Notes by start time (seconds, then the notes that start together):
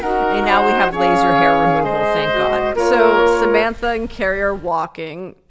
0.00 D#4 F#4 A#4 F#5
0.48 C5
0.91 C#4 G#4 C#5 F5
1.84 G#3 C5 D#5
2.30 F#4
2.73 A#3 F4 A#4 C#5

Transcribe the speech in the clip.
And now we have laser hair removal, thank God. So Samantha and Carrie are walking.